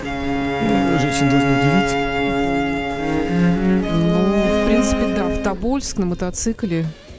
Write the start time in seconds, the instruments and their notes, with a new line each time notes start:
0.00 cello C#3, viola C#4, violin G#4 F5
2.97 cello D#3
3.29 cello F3
3.54 cello F#3
3.82 cello G#3, violin D#5
4.42 viola C4